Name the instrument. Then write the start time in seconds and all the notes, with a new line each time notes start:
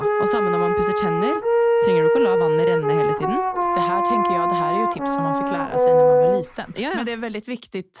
trombone
0.00 G#4
1.42 A#4
2.81 G#4
3.21 F#4
3.55 F4
4.97 C#4
5.71 B3